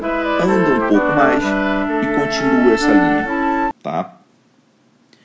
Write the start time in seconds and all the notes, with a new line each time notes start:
0.00 G#3 E4 B4 E5
0.24 D5
0.46 A3 A4 C5
0.79 G4
0.92 B3 D4 F#4 D5
1.16 A3
1.39 G3 B4 E5
1.87 A3 A4
2.31 C#4
2.77 D4 F#5
3.23 C#4 E4 A5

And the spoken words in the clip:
anda um pouco mais e continua essa linha, tá?